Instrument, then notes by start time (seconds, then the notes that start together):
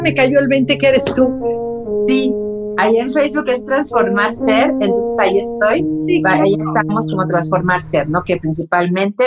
tuba
0.00 C#3
0.94 C#4
1.18 C4
1.41 A#3
1.84 G#3
3.91 A#3
4.40 C4
4.85 A#3
5.76 D#3